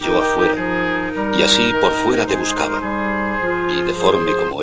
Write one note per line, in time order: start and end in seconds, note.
0.00 0.56 D#3
0.00 3.40 D#4
0.00 0.55 G4
0.00 2.26 A#4
0.55 1.12 F3
0.55 1.12 G#4
1.14 1.71 G3
1.14 2.27 A#4
1.71 2.27 D#3
2.26 2.82 G#3
2.26 2.56 G#4
2.26 4.53 C5
2.56 2.80 A#4
2.80 3.38 G3
2.80 3.94 G#4
3.40 4.53 F3
3.40 3.94 F4
3.94 4.50 G#4
3.94 4.53 C5